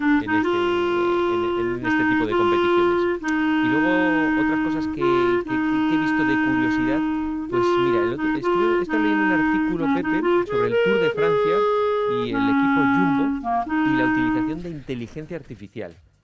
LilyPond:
\new Staff \with { instrumentName = "clarinet" } { \time 4/4 \tempo 4 = 132 d'8 dis'8 f'2. | dis'4 f'2 dis'4~ | dis'2. f'4 | dis'1~ |
dis'8 f'4. dis'8 f'4 dis'8~ | dis'4. cis'8 dis'8 f'8 gis'8 ais'8~ | ais'8 gis'2~ gis'8 cis'4~ | cis'4. ais8 dis'2 | }